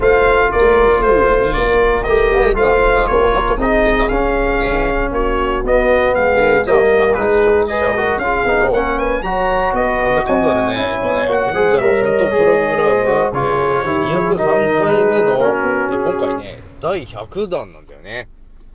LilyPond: <<
  \new Staff \with { instrumentName = "trumpet" } { \time 4/4 \tempo 4 = 117 f''4 d''4 c''4 d''4 | dis''4 f''4 cis''4 dis''4 | f''2 cis''4 dis''4 | f''4 dis''4 b'4 dis''4 |
f''4 fis''8 gis''8 ais''4 dis''4 | gis''2 fis''4 e''8 dis''8~ | dis''2 cis''2 | dis''4 b'4 ais'4 gis'4 | }
  \new Staff \with { instrumentName = "horn" } { \time 4/4 c''4 ais'4 c''4 ais'4~ | ais'4 c''4 ais'4 gis'4~ | gis'2 fis'2 | gis'4 ais'4 gis'4 b'8 ais'8 |
gis'4 ais'8 b'8 cis''4 b'4 | dis''4 cis''4. c''8 cis''4~ | cis''4 c''4 gis'4 g'8 gis'8 | ais'4 gis'4 fis'2 | }
  \new Staff \with { instrumentName = "trombone" } { \time 4/4 f'1 | g'4 f'2 dis'4 | cis'2. b4~ | b4 ais4 dis'4 gis'8 fis'8 |
f'8 dis'8 cis'4 fis'2~ | fis'4 e'4 fis'8 gis'8 ais'4 | gis'4. fis'8 f'4 e'4 | dis'2 cis'2 | }
  \new Staff \with { instrumentName = "tuba" } { \time 4/4 a4 ais4 a4 ais4 | a8 g8 a4 ais4 c'4 | cis'2 ais4 b4 | gis4 g4 gis2 |
cis'8 b8 ais4 fis4 b4 | c'4 cis'8 b8 ais8 gis8 g4 | gis2 cis4 dis8 f8 | g8 dis8 gis4 ais8 b8 cis'4 | }
>>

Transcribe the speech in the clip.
という風に書き換えたんだろうなと思ってたんですよね。えーじゃあその話ちょっとしちゃうんですけど、えーなんだかんだでね、今ね、賢者の戦闘プログラム、えー203回目の、えー今回ね、第100弾なんだよね。